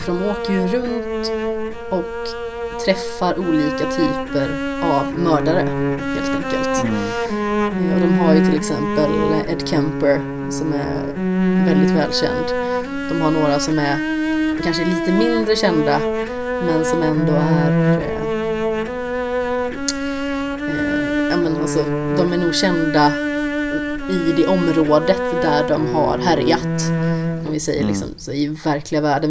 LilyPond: \new Staff \with { instrumentName = "cello" } { \time 4/4 \tempo 4 = 70 ais4 a4 ais2 | c'4 cis'4 cis4 cis'8 c'8 | ais8 gis8 fis4 gis4 cis4~ | cis4 fis4 b4 cis'4 |
dis'4 e'4 a4 b4 | e4 a4 b4 cis'4 | d'4 d4 d'2 | cis'4 b4 b,4 e4 | }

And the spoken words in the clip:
För de åker ju runt och träffar olika typer av mördare helt enkelt. Mm. Eh, Och de har ju till exempel Ed Kemper som är väldigt välkänd. De har några som är kanske lite mindre kända men som ändå är eh, eh, ja men alltså de är nog kända i det området där de har härjat. Om vi säger Mm. liksom i verkliga världen.